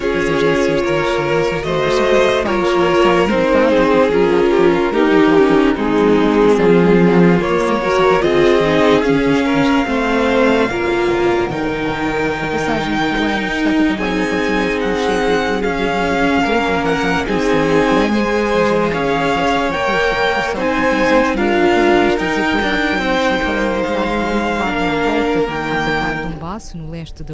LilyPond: <<
  \new Staff \with { instrumentName = "violin" } { \time 4/4 \tempo 4 = 73 cis''2 dis''4 cis''4 | c''4 ais'2 gis'4~ | gis'4 cis''4 dis''4 f''4~ | f''2 g''2~ |
g''4 gis''4 fis''4 f''4~ | f''8 fis''8 gis''2 f''4 | g''4 gis''4 f''4 g''4~ | g''4 f''2 g''4 | }
  \new Staff \with { instrumentName = "violin" } { \time 4/4 gis'4 ais'4 c''4 ais'4~ | ais'8 gis'4 g'16 f'16 g'4 dis'4 | f'4. ais'8 gis'4. ais'8 | c''4 ais'2.~ |
ais'4 gis'2. | ais'4 gis'4 c''4 cis''4~ | cis''4 c''4 ais'2 | c''2 ais'2 | }
  \new Staff \with { instrumentName = "viola" } { \time 4/4 f'2 fis'4 f'4 | dis'4 f'4 dis'8 cis'8 c'4~ | c'4 ais8 fis'8 f'8 dis'8 cis'4 | c'4 f'4 dis'2~ |
dis'2. cis'4~ | cis'4 dis'4 gis'2 | ais'4 dis'4 f'4 dis'4~ | dis'2 d'4 ais4 | }
  \new Staff \with { instrumentName = "cello" } { \time 4/4 cis'4 ais4 a4 ais4 | c'4 cis'4 dis'4 gis4 | f4 ais4 c'4 cis'4 | a4 ais4 dis2 |
dis'4 c'2 cis'4 | ais4 c'4 gis4 cis'4 | ais4 c'4 d'4 dis'8 d'8 | c'8 ais8 gis4 ais4 dis4 | }
>>